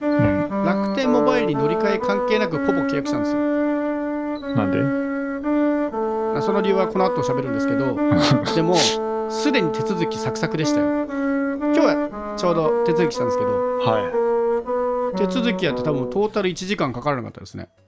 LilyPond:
\new Staff \with { instrumentName = "bassoon" } { \time 4/4 \tempo 4 = 119 d'4 g4 d4 a4 | b4 cis'4 d'2~ | d'8. cis'2 d'4 a16~ | a4.~ a16 b4 cis'4 d'16~ |
d'8. a2.~ a16~ | a4 d'4 cis'4 d'4 | gis4 ais4 b2 | ais4 b4 fis4 b,4 | }